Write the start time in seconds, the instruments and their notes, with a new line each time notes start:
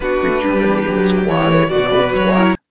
0.00 cello B3, viola D4, violin F#4 B4
0.21 cello A3
0.42 cello G3, violin G4
0.88 cello F#3
1.28 cello E3, viola E4, violin C#5
1.68 cello B2, violin F#4 D5, viola F#4
1.90 violin B4
2.13 cello F#3, violin C#5
2.34 viola E4, violin A#4